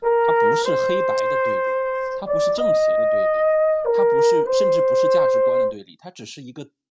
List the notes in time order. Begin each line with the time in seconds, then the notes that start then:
0.02 A#4
0.64 C5
2.26 D5
2.57 D#5
3.85 A#4
4.46 C5